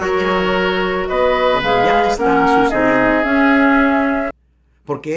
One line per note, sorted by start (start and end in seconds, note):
0.00 1.07 F#3
0.00 1.61 F#4
0.00 1.09 A#4
0.00 1.06 C#5
1.07 1.62 B3
1.07 2.17 B4
1.07 1.61 D#5
1.62 2.16 G#3
1.62 2.17 G#4
1.62 2.16 F5
2.17 2.71 A#3
2.17 2.71 C#4
2.17 2.69 A#4
2.17 2.69 F#5
2.69 3.24 C4
2.69 3.23 D#4
2.69 4.31 G#4
2.69 3.24 D#5
3.23 4.31 C#4
3.23 4.31 E5